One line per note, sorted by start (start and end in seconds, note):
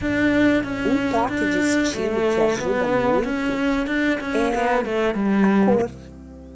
0.01 0.63 D4
0.63 1.28 C#4
1.28 1.92 D4
1.94 2.58 A3
2.59 3.23 B3
3.24 3.87 C#4
3.87 4.19 D4
4.20 4.52 C#4
4.54 4.85 B3
4.85 5.14 A3
5.14 5.78 G3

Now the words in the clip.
Um toque de estilo que ajuda muito é a cor.